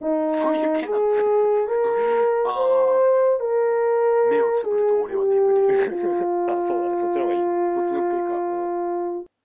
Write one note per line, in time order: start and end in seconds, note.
0.01 0.85 D#4
0.85 1.67 G#4
1.67 2.52 A#4
2.55 3.40 C5
3.40 4.63 A#4
4.63 5.06 G#4
5.09 5.90 G4
5.90 9.27 F4